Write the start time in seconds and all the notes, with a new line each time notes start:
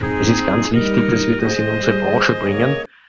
0.00 G#3 C4 D#4 G#4
0.72 G3 D#4 A#4 D#5
1.40 G#4 C5
1.47 G#3
1.80 G3
2.16 G#3
2.50 A#3 C#5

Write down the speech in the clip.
Es ist ganz wichtig, dass wir das in unsere Branche bringen